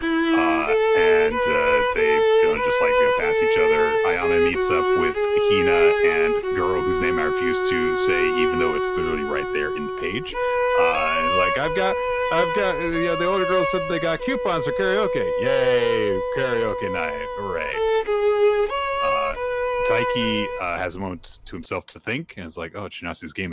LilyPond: \new Staff \with { instrumentName = "violin" } { \time 4/4 \tempo 4 = 93 e'4 a'4 b'4 a'4 | b'4 a'4. gis'8 fis'4 | gis'2 fis'2~ | fis'1 |
b'4 cis''4 b'2 | cis''2 b'2~ | b'2.~ b'8 a'8 | gis'4 cis''4 b'2 | }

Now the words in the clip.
uh, and uh, they you know, just like you know pass each other. Ayame meets up with Hina and girl whose name I refuse to say, even though it's literally right there in the page. Uh, and it's like I've got, I've got, you know, the older girls said they got coupons for karaoke. Yay, karaoke night, hooray! Uh, Taiki uh, has a moment to himself to think, and it's like, oh, Chinatsu's game